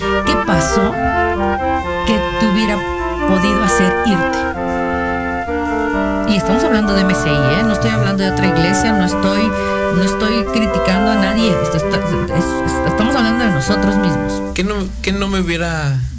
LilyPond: <<
  \new Staff \with { instrumentName = "flute" } { \time 4/4 \tempo 4 = 132 d''4 e''4 f''4 g''4 | a''1 | g''2 f''2~ | f''4 e''2 d''4~ |
d''2 fis''2 | d''2. e''4 | f''8 e''8 d''2 c''4~ | c''2 b'2 | }
  \new Staff \with { instrumentName = "oboe" } { \time 4/4 ais'8 a'8 g'4 a'4 ais'8 c''8~ | c''2. d''4~ | d''4 c''8 ais'8 a'2 | ais'2 a'4 fis'4~ |
fis'2 a'2 | b'2. c''4~ | c''2 b'4 g'4~ | g'1 | }
  \new Staff \with { instrumentName = "clarinet" } { \time 4/4 g'8 f'8 e'8 g'8 c'8 f'4 e'8 | f'1~ | f'4 e'4 c'2 | d'2 cis'4 a4~ |
a2 d'2~ | d'4 g'2. | c'4 a'4 g'8 f'8 e'4~ | e'2 d'2 | }
  \new Staff \with { instrumentName = "bassoon" } { \time 4/4 g4 c'8 ais8 a4 g8 c'8 | f2 f'8 e'8 d'8 c'8 | ais4 c'4 f2 | ais8 a8 g4 a4 d4~ |
d2~ d8 e8 fis8 d8 | g2. c'8 b8 | a8 g8 f4 g4 c4~ | c2 g2 | }
>>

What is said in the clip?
¿Qué pasó que te hubiera podido hacer irte? Y estamos hablando de MCI, ¿eh? no estoy hablando de otra iglesia, no estoy, no estoy criticando a nadie, esto está- es- es- estamos hablando de nosotros mismos. Que no, que no me hubiera.